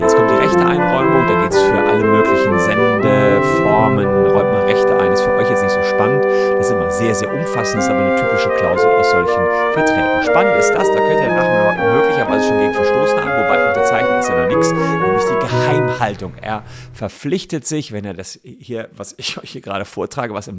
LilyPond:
<<
  \new Staff \with { instrumentName = "trumpet" } { \time 4/4 \tempo 4 = 120 a'4. b'8 c''4 b'4 | c''4 d''4 e''2 | d''1~ | d''2. dis''8 f''8~ |
f''4 dis''8 f''4 d''4 g''8~ | g''8 f''4 ais''4 gis''4 g''8~ | g''8 gis''2 f''4 fis''8~ | fis''8 dis''8 cis''2 b'4 | }
  \new Staff \with { instrumentName = "horn" } { \time 4/4 e'4 f'4 g'8 a'8 g'8 f'8 | e'4 a'8 g'2~ g'8~ | g'1~ | g'2~ g'8 b'4 c''8~ |
c''2~ c''8 ais'4. | c''8 d''4 ais'4 c''4 ais'8~ | ais'8 gis'4 c''4 cis''4.~ | cis''8 b'4 ais'16 gis'16 ais'4 fis'4 | }
  \new Staff \with { instrumentName = "trombone" } { \time 4/4 c'4. d'8 e'4 d'4 | c'4. b8 c'2 | b1~ | b2~ b8 g'4.~ |
g'4. f'2 dis'8~ | dis'8 ais'4 dis'2 cis'8~ | cis'8 dis'4 gis'2 fis'8~ | fis'4 gis'8 cis'8 fis'8 e'8 dis'4 | }
  \new Staff \with { instrumentName = "tuba" } { \time 4/4 a8 g8 f4 e8 f8 g8 gis8 | a8 g8 f8 g8 c8 d8 e8 c8 | g1~ | g2.~ g8 c'8~ |
c'8 ais4 a4 ais4 dis'8~ | dis'8 ais8 gis8 g4 f4 ais8~ | ais8 c'4 gis4 cis'8 b8 ais8 | b4 e4 fis4 b,4 | }
>>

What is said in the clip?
Jetzt kommt die Rechte-Einräumung, da geht es für alle möglichen Sendeformen, räumt man Rechte ein. Ist für euch jetzt nicht so spannend. Das ist immer sehr, sehr umfassend, ist aber eine typische Klausel aus solchen Verträgen. Spannend ist das, da könnte der Drachenlord möglicherweise schon gegen verstoßen haben, wobei unterzeichnet ist ja noch nichts, nämlich die Geheimhaltung. Er verpflichtet sich, wenn er das hier, was ich euch hier gerade vortrage, was im